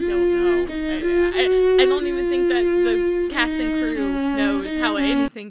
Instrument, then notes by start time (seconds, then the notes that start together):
viola
0.00 F4
0.68 D#4
1.02 F4
1.32 F#4
1.99 F4
3.32 D#4
3.95 C#4
4.64 D#4
4.96 C#4